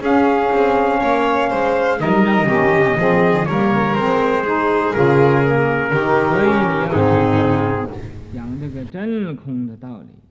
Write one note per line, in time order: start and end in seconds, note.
0.00 0.49 C#4
0.00 1.98 C#4
0.00 1.00 G#4
0.00 2.00 F5
0.52 1.01 C4
1.00 1.52 A#3
1.00 1.49 C#5
1.49 2.01 G#3
1.49 1.98 C5
1.98 2.46 G3
1.98 2.47 D#4
1.98 2.48 A#4
1.98 3.45 D#5
2.46 2.95 D#3
2.46 2.97 C#4
2.46 2.97 G4
2.97 3.46 F3
2.97 3.46 C4
2.97 3.48 G#4
3.45 3.95 G3
3.45 3.96 A#3
3.45 4.42 A#4
3.45 3.94 C#5
3.94 4.94 G#3
3.94 4.45 C4
3.94 4.92 C5
4.42 4.93 D#4
4.42 5.90 G#4
4.92 5.92 C#3
4.92 5.43 F4
4.92 6.89 A#4
5.43 5.92 A#3
5.92 6.91 D#3
5.92 6.40 D#4
5.92 6.90 G4
6.40 6.89 C#4
6.90 7.90 G#2
6.90 7.90 C4
6.90 7.88 D#4
6.90 7.90 G#4